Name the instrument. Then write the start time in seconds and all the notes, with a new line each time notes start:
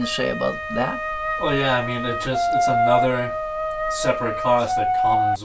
flute
0.00 D#5
2.31 F5
3.08 D#5
4.62 F#5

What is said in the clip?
to say about that? Well, yeah, I mean, it just it's another separate cost that comes